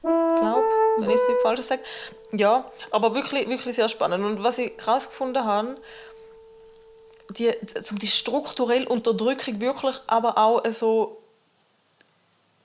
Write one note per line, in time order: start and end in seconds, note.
0.03 0.52 E4
0.52 1.04 A4
1.06 1.55 B4
1.55 10.26 A4